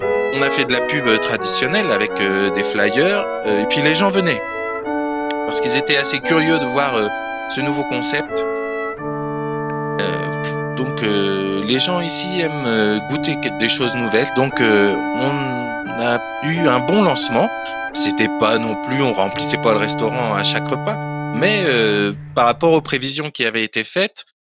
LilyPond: <<
  \new Staff \with { instrumentName = "trumpet" } { \time 4/4 \tempo 4 = 87 e''4 dis''4 cis''4 fis''4~ | fis''2 e''4 fis''4~ | fis''4 g''2 fis''4 | e''4 d''2.~ |
d''4 fis''2. | g''4 fis''2 g''4 | fis''4 g''4 fis''2~ | fis''1 | }
  \new Staff \with { instrumentName = "horn" } { \time 4/4 gis'4 fis'8 gis'8 ais'4. b'8 | cis''4 b'4. a'4.~ | a'4 b'4 a'2~ | a'1~ |
a'1~ | a'1~ | a'1~ | a'1 | }
  \new Staff \with { instrumentName = "trombone" } { \time 4/4 b8 cis'8 dis'8 e'8 fis'4 cis'4 | fis'8 e'8 d'4 e'4 d'4~ | d'8 cis'8 d'4 e'4 d'4 | cis'4 a2.~ |
a4 d'2. | e'4 d'2 e'4 | d'4 e'4 d'2~ | d'1 | }
  \new Staff \with { instrumentName = "tuba" } { \time 4/4 gis8 ais8 b4 fis4. gis8 | ais4 b4 cis'4 d'4 | a4 b4 cis'4 d'4 | a4 d2.~ |
d2. d'4 | cis'4 d'2 cis'4 | d'4 cis'4 d'2 | d1 | }
>>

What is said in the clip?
on a fait de la pub traditionnelle avec des flyers. et puis les gens venaient parce qu'ils étaient assez curieux de voir ce nouveau concept. Heu, f donc les gens ici aiment, goûter des choses nouvelles donc on a eu un bon lancement. C'était pas non plus on remplissait pas le restaurant à chaque repas, mais heu, par rapport aux prévisions qui avaient été faites,